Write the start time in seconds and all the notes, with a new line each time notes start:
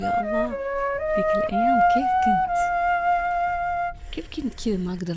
0.00 F5
0.22 D#5
0.49 C#5
0.98 D#5
1.50 F5
1.98 F#5
2.46 F5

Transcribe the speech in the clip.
يا الله ذيك الأيام كيف كنت؟ كيف كنت كذا ما أقدر